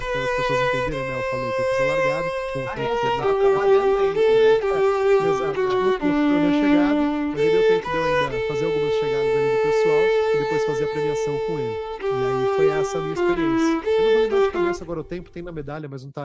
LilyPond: \new Staff \with { instrumentName = "violin" } { \time 4/4 \tempo 4 = 130 b'2 c''2~ | c''2 ais'4 g'4~ | g'4 a'4 g'2 | fis'4 d'2. |
a'4 b'4 a'2~ | a'1~ | a'2 g'2~ | g'8 f'8 e'4 a'4 g'8 f'8 | }